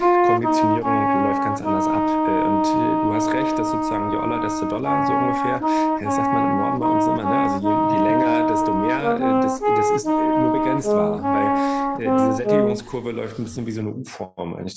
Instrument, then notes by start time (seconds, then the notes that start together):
saxophone
0.00 F4
0.40 D#4
0.79 C#4
1.60 D#4
4.81 C#4
5.59 D#4
6.01 C#4
6.78 D#4
7.19 C#4
7.61 D#4
9.00 A#3
9.18 C4
9.60 G#4
10.01 D#4
10.80 G#3
11.19 C#4
12.02 C4
12.41 G#3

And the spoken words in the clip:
Konditionierung läuft ganz anders ab. Äh, und äh, du hast recht, dass sozusagen je Oller, desto Dollar, so ungefähr. Das sagt man im Norden bei uns immer, ne? Also je, je länger, desto mehr. Äh, das, das ist nur begrenzt wahr, weil diese Sättigungskurve läuft ein bisschen wie so eine U-Form eigentlich.